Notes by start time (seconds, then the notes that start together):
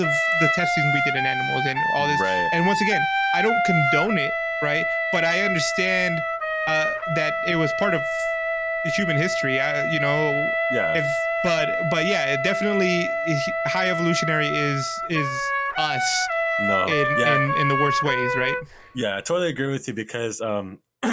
0.02 E5
0.58 F5
1.15 G5
1.75 A5
2.90 G5
3.47 F5
4.08 E5
6.40 D#5
7.01 E5
15.14 C#5
15.74 F#5
16.28 E5
16.90 D5
17.47 C#5
18.06 B4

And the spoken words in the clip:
of the testing we did in animals and all this right. and once again i don't condone it right but i understand uh that it was part of human history I, you know yeah. if but but yeah definitely high evolutionary is is us no. in yeah. in in the worst ways right Yeah, I totally agree with you because um,